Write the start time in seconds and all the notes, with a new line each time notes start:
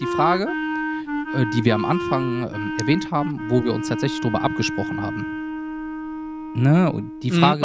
0.00 F4
0.43 D#4
1.04 D4
1.24 D#4
1.65 F4
2.48 D#4
3.11 D4
3.34 D#4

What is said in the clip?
die Frage, äh, die wir am Anfang ähm, erwähnt haben, wo wir uns tatsächlich drüber abgesprochen haben. Ne? Und die Mhm, Frage.